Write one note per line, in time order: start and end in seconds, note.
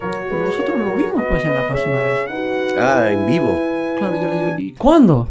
0.00 0.29 F#3
0.00 1.46 F#4
0.00 0.28 A#4
0.00 1.16 C#5
0.29 0.57 G#3
0.29 0.57 B4
0.57 0.86 A#3
0.57 0.86 C#5
0.87 1.16 F#3
0.87 1.14 A#4
1.14 1.73 B3
1.14 1.43 B4
1.14 1.74 D#5
1.45 1.71 B4
1.45 1.71 D#5
1.71 2.28 C#4
1.71 2.28 G#4
1.71 2.28 C#5
1.71 2.26 E5
2.26 2.86 D#4
2.26 4.60 B4
2.26 2.84 F#5
2.33 2.89 F#4
2.87 4.03 E4
2.87 4.05 E4
2.87 4.60 G#5
4.03 4.61 E3
4.03 4.60 D4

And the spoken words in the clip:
pero nosotros lo vimos pues en La Paz una vez. Ah, en vivo. Claro, yo le digo, ¿y cuándo?